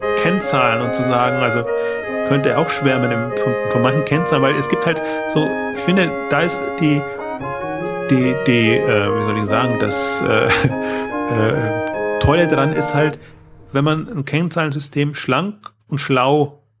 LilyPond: <<
  \new Staff \with { instrumentName = "trumpet" } { \time 4/4 \tempo 4 = 146 dis''4 f''4 fis''4 f''4 | dis''2 f''2 | dis''2 d''2 | g''4 gis''4 f''2~ |
f''4. fis''8 gis''2 | dis''2 cis''4 dis''4 | f''4 g''4 gis''2 | g''4 gis''4 g''4 f''4 | }
  \new Staff \with { instrumentName = "horn" } { \time 4/4 c''4 cis''4 dis''4 cis''4~ | cis''4 dis''4. cis''16 c''16 cis''4 | c''2 ais'2~ | ais'4 gis'2.~ |
gis'2 cis''2~ | cis''4 c''4 ais'4 gis'4~ | gis'4 ais'4 gis'4 ais'4~ | ais'4 c''4 ais'4. gis'8 | }
  \new Staff \with { instrumentName = "trombone" } { \time 4/4 gis'1 | ais'4 gis'2.~ | gis'2 f'2 | dis'2 cis'2~ |
cis'4. dis'8 f'8 fis'8 gis'4 | ais'4 gis'4 f'4 dis'4 | cis'2 dis'4 f'4 | dis'2. d'4 | }
  \new Staff \with { instrumentName = "tuba" } { \time 4/4 gis4 cis'4 c'4 cis'4 | ais4 c'4 cis'4 cis4 | gis2 ais2 | dis'4 c'4 cis'2~ |
cis'2 cis8 dis8 f4 | fis4 gis4 ais4 c'4 | cis'4 ais4 c'4 d'4 | dis'4 gis4 dis4 ais4 | }
>>